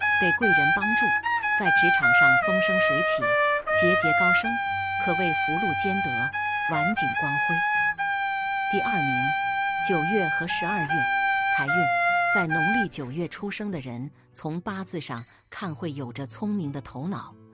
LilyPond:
\new Staff \with { instrumentName = "trumpet" } { \time 4/4 \tempo 4 = 149 gis''4 g''4 gis''4 ais''8 gis''8 | g''4 f''4 dis''2 | d''4 dis''4 f''4 g''4~ | g''2.~ g''8. gis''16~ |
gis''8. f''8 g''8 gis''2 g''16~ | g''1~ | g''2 gis''4 g''4~ | g''4 f''2 g''4 | }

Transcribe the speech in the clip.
得贵人帮助，在职场上风生水起，节节高升，可谓福禄兼得，晚景光辉。第二名，九月和十二月财运，在农历九月出生的人，从八字上看会有着聪明的头脑，